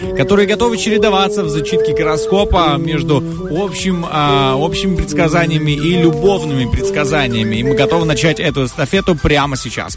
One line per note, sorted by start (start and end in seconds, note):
0.00 0.84 F#3
0.85 1.68 G#3
1.68 2.53 A3
2.55 3.37 E3
3.37 4.22 F#3
4.26 5.07 G3
5.07 5.91 D3
5.91 6.76 A#3
6.78 7.61 G3
7.61 8.44 A3